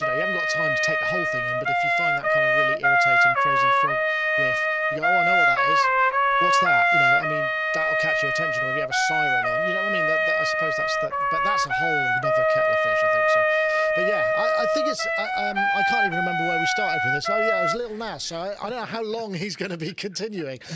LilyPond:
\new Staff \with { instrumentName = "trumpet" } { \time 4/4 \tempo 4 = 108 dis''2. f''4 | dis''4 f''4 cis''4 dis''4~ | dis''4 f''4 cis''8 c''8 cis''4 | f''4 dis''2. |
fis''4 dis''2. | cis''4 fis''4 dis''2~ | dis''2. e''8 fis''8 | g''4 fis''2 e''4 | }